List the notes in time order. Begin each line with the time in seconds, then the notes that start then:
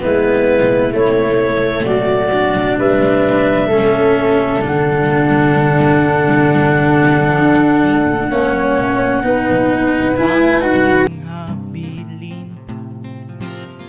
0.00 G#3 B3 E4 B4
0.92 A3 C#5
1.83 F#3 F#4 D5
2.32 D4
2.78 G3 B4 E5
3.66 A3 C#4 A4
4.61 D3 D4 F#5
7.38 D4
8.29 A#3 C#4 C#5
9.22 B3 D#4 B4
10.16 E4 G#5
10.59 D#4 F#4 F#5